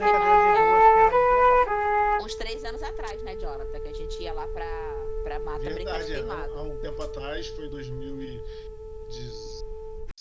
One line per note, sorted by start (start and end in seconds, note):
0.00 0.55 G#4
0.55 1.10 A4
1.10 1.65 B4
1.66 2.19 G#4
2.19 10.10 A4